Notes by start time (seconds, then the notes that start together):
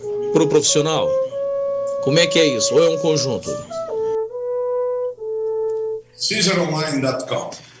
0.00 G#4
0.66 C#5
0.90 C5
1.29 C#5
3.43 D5
3.68 E5
3.89 A4
4.29 B4
5.17 A4